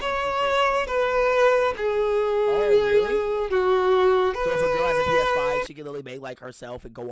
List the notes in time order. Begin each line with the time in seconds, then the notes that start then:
0.00 C#5
0.87 B4
1.77 G#4
3.50 F#4
4.34 B4